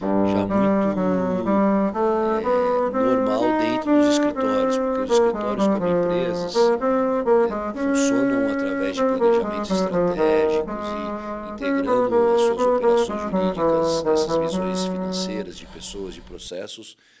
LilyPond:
\new Staff \with { instrumentName = "bassoon" } { \time 4/4 \tempo 4 = 124 g,4 g4 fis4 g4 | a4 b4 c'4 dis'4 | d'4 c'4. ais8 gis8 g8 | f4. ais8 c'4 ais8 gis8 |
cis'2~ cis'8 c'8 ais8 gis8 | fis8 f8 dis4 gis2 | cis'8 b8 ais4 b8 ais8 gis8 fis8 | e4 dis8 e8 fis2 | }